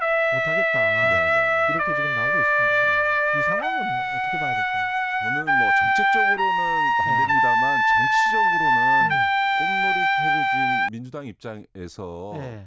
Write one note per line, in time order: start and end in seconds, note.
0.00 1.78 E5
1.78 3.60 D5
3.62 5.44 F#5
5.46 6.37 G5
6.37 7.28 A#5
7.28 9.10 A5
9.10 10.88 G5